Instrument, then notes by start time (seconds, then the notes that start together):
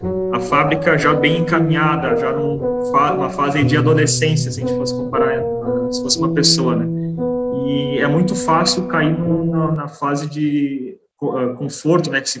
tuba
0.02 F#3
0.50 C#4
1.01 B3
1.51 E3
2.06 A#3
2.61 B3
3.07 F#3
3.60 B2
4.61 B3
5.14 A#3
5.64 B3
6.15 E3
7.17 B3
9.26 E3